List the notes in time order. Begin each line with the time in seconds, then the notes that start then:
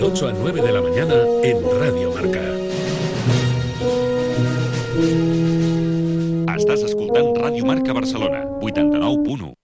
0.00 F#3
0.57 B3
1.08 A#3
1.63 B3
2.21 F#3
3.24 B2
3.81 B3
4.35 B2
4.94 E3
6.54 G#3
7.08 A#3
7.61 C4
8.19 C#4
8.73 D4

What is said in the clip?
8 a 9 de la mañana en Radio Marca. Estàs escoltant Ràdio Marca Barcelona, 89.1.